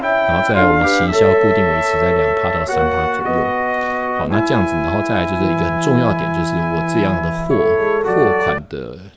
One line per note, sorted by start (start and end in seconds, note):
0.00 0.54 C#4
0.00 0.54 E4
0.00 0.55 E5
0.00 0.55 G5
0.54 1.10 D4
0.54 0.80 F4
0.54 0.82 A4
0.54 1.07 F5
0.82 1.09 G4
0.82 1.09 B4
1.07 2.71 A3
1.07 2.67 A4
1.07 3.24 C#5
1.07 2.68 E5
2.67 3.24 A#3
2.67 4.28 F#4
2.67 3.22 F#5
3.24 4.29 B3
3.24 7.52 B4
3.24 4.30 D#5
4.29 5.36 E4
4.29 8.03 E4
4.29 7.49 G#5
5.36 7.50 E3
7.49 7.78 A3
7.49 8.58 A4
7.49 8.02 C#5
7.78 8.05 G#3
8.03 8.58 F#3
8.03 8.57 F#4
8.03 8.58 D5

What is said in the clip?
然后再来，我们行销固定维持在两趴到三趴左右。好，那这样子，然后再来就是一个很重要点，就是我这样的货货款的